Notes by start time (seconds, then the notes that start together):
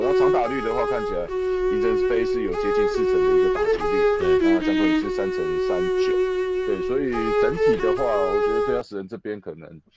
0.00 F#4
0.43 G#4
1.28 F#4
2.52 G#4
2.94 F#4
3.55 G#4
3.65 A4
3.79 G#4
4.20 F#4
4.40 E4
4.60 D#4
5.01 F#4
7.13 G#4
7.56 A4
7.79 F#4
7.96 G#4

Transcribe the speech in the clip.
然后长打率的话，看起来林晨飞是有接近四成的一个打击率，对。那姜昆宇是三成三九，对。所以整体的话，我觉得最佳十人这边可能